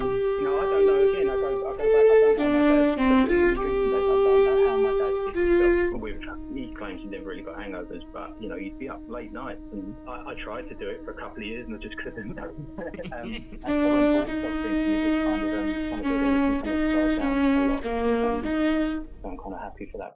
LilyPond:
\new Staff \with { instrumentName = "viola" } { \time 4/4 \tempo 4 = 101 g'2. a'4 | d'4 c'8 f'8 g'2~ | g'4 f'4 dis'2~ | dis'1~ |
dis'1~ | dis'2. d'4 | dis'2. cis'4 | dis'4 cis'4 ais4 dis'4 | }